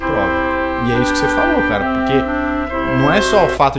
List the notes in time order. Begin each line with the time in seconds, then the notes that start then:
0.00 C4 E4 G4 C5
0.88 B3 D4 G5
1.77 C4 E5
2.24 D4
2.68 C3 E4 C5
3.12 F#4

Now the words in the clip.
prova. E é isso que você falou, cara, porque não é só o fato